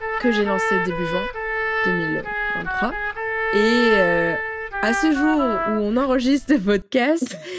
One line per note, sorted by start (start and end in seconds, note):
0.00 0.21 A4
0.21 0.43 G#4
0.44 0.88 A4
0.88 1.33 B4
1.34 2.23 A4
2.24 2.65 G#4
2.65 2.87 F#4
2.90 3.13 G#4
3.15 4.71 A4
4.71 5.14 G4
5.14 5.36 F#4
5.37 5.82 E4